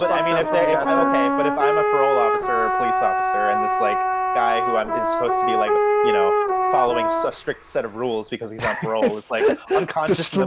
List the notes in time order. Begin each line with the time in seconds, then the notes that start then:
0.00 E4
0.41 D#4
0.83 C#4
1.60 G#4
2.41 F#4
4.87 E4
5.27 F#4
5.66 G#4
6.48 F#4
6.89 E4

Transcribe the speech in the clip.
but I mean, if they're the if, acid. okay, but if I'm a parole officer or a police officer, and this like guy who I'm is supposed to be like you know following a strict set of rules because he's on parole is like unconscious in the